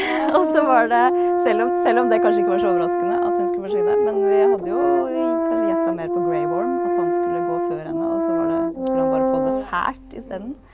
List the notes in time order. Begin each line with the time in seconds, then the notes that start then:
0.00 D#4
0.91 F4
3.66 G#4
4.12 G4
4.61 F4
5.06 E4
5.98 F4
7.85 E4
8.74 C4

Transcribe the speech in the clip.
og så var det, selv om, selv om det kanskje ikke var så overraskende at hun skulle forsvinne, men vi hadde jo kanskje gjetta mer på Grey Worm, at han skulle gå før henne, og så, var det, så skulle han bare få det fælt isteden.